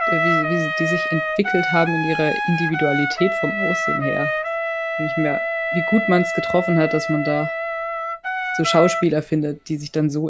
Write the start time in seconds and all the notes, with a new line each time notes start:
0.00 E5
0.43 D#5
1.44 F#5
1.86 G#5
2.72 F#5
3.16 E5
4.00 D#5
4.43 E5
8.23 F#5
8.63 E5